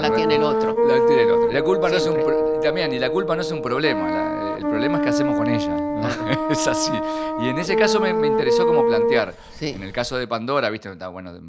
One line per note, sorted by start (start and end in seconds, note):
0.00 0.74 A3
0.74 1.51 A#3
1.51 3.81 D#3
3.81 4.58 D#4
4.61 6.15 D4
6.15 7.67 D#4
7.67 8.44 A3
8.44 9.21 A#3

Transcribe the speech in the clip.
La no es- tiene el otro. La tiene el otro. La culpa no es un... También, y la culpa no es un problema, la- el problema es qué hacemos con ella, ¿no? es así. Y en ese caso me, me interesó como plantear, Sí. en el caso de Pandora, viste, bueno,